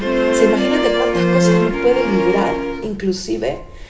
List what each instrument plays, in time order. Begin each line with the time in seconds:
0.00 cello A3, viola C4, violin F4 C5
0.56 cello A#3, violin D5
0.83 viola A#3
1.13 cello F3, violin C5
1.43 viola A3
1.68 cello A#3, viola C#4, violin A#4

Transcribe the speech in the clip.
¿Se imaginan de cuántas cosas nos puede librar, inclusive?